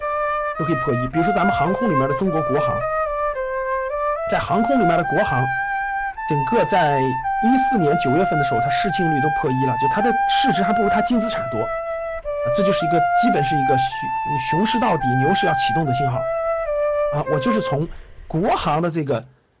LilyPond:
\new Staff \with { instrumentName = "flute" } { \time 4/4 \tempo 4 = 108 d''4 dis''4 f''4 c''4 | d''4 dis''8 d''8 c''4 d''8 e''8 | f''4 g''2 a''4~ | a''4 g''4 f''2 |
g''4 a''4 g''4 f''4 | e''2 d''4 f''4 | g''4 a''2 g''4~ | g''8 f''8 e''4 d''4 c''4 | }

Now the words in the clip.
都可以破一。比如说咱们航空里面的中国国航，在航空里面的国航，整个在一四年九月份的时候，它市净率都破一了，就它的市值还不如它净资产多。啊，这就是一个基本是一个熊你熊市到底，牛市要启动的信号啊！我就是从国航的这个